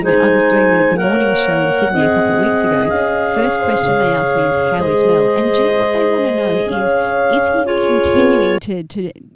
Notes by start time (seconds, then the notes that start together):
0.00 G#3 D#4 C5 G#5
0.95 A#3 A#4 C#5 F#5
1.93 C4 G#4 D#5
2.88 C#4 F5
3.35 C#5
3.59 C5
3.81 C#3 C#5
4.78 G#3 C5 D#5
6.65 C#4 C#5 F5
7.65 F4 G#4 C#5
8.15 B3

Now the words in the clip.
I mean, I was doing the, the morning show in Sydney a couple of weeks ago. First question they ask me is, How is Mel? And you know what they want to know is, is he continuing to, to